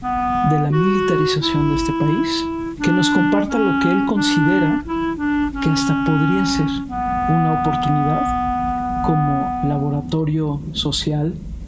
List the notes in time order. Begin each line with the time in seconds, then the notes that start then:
0.02 B3
0.69 F#4
1.38 E4
2.77 D4
3.46 C#4
4.13 D4
4.85 E4
5.16 D4
5.51 C#4
6.87 B3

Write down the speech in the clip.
de la militarización de este país, que nos comparta lo que él considera que hasta podría ser una oportunidad como laboratorio social